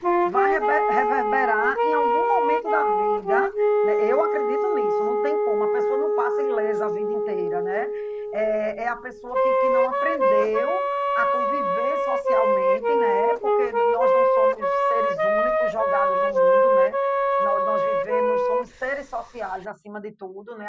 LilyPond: \new Staff \with { instrumentName = "saxophone" } { \time 4/4 \tempo 4 = 103 f'8 g'8 gis'2 ais'4~ | ais'8 gis'4 g'8 gis'2~ | gis'1~ | gis'1 |
c''4 cis''8 c''8 cis''2~ | cis''4 c''4 ais'4 gis'8 ais'8 | c''4 cis''4 dis''4 cis''4 | c''4 cis''2 b'4 | }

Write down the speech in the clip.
vai reverberar em algum momento da vida. Né? Eu acredito nisso, não tem como. A pessoa não passa ilesa a vida inteira, né? É, é a pessoa que, que não aprendeu a conviver socialmente, né? Porque nós não somos seres únicos jogados no mundo, né? Nós, vivemos, somos seres sociais acima de tudo, né?